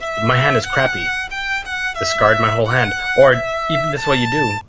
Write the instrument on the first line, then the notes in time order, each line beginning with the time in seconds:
violin
0.00 E5
0.63 F#5
1.30 G5
1.65 F#5
1.94 E5
2.65 F#5
3.31 E5
3.96 A5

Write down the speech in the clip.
my hand is crappy. Discard my whole hand. Or even this, what you do.